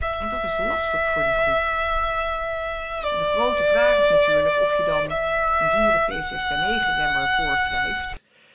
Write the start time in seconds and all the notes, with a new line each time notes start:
0.01 E5
3.03 D5
5.09 E5
6.10 F#5